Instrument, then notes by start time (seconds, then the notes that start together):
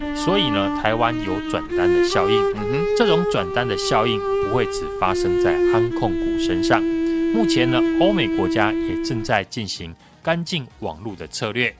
viola
0.00 D4
0.84 D#4
1.69 F4
2.10 G4
2.56 G#4
3.36 G4
5.06 F4
5.90 E4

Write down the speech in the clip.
所以呢，台湾有转单的效应。嗯哼，这种转单的效应不会只发生在安控股身上。目前呢，欧美国家也正在进行干净网络的策略。